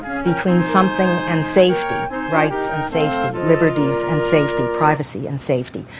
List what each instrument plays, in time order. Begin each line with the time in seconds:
0.00 bassoon C#4, clarinet C#4, oboe G#4, flute F5
0.24 oboe A#4, flute G5
0.44 bassoon C4, clarinet D#4, oboe C5, flute G#5
0.66 bassoon A#3
0.87 bassoon G#3
1.66 bassoon A#3, clarinet A#4, oboe C#5, flute G5
2.08 bassoon C4, clarinet D#4, oboe C5, flute G#5
2.30 bassoon D4, clarinet F4
2.48 bassoon D#4, clarinet G4, oboe A#4, flute G5
2.68 clarinet D#4
2.89 bassoon A3, clarinet C4, oboe C5, flute F5
3.32 bassoon F3, clarinet F4, oboe A4, flute D#5
3.72 bassoon A#3, oboe A#4, flute D5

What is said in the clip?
between something and safety, rights and safety, liberties and safety, privacy and safety,